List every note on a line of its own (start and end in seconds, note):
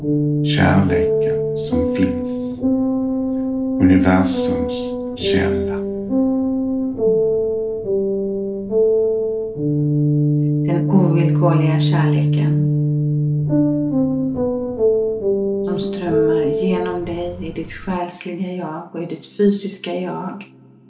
0.00 0.86 D3
0.86 1.70 A3
1.70 2.57 B3
2.62 4.32 C4
4.32 5.19 B3
5.22 6.09 G3
6.09 6.96 C4
6.97 7.84 A3
7.84 8.69 G3
8.69 9.56 A3
9.56 13.47 D3
13.49 13.91 D4
13.91 14.34 C4
14.35 14.77 B3
14.77 15.20 A3
15.20 16.07 G3
16.09 16.96 A3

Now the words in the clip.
kärleken som finns. Universums källa. Den ovillkorliga kärleken som strömmar genom dig i ditt själsliga jag och i ditt fysiska jag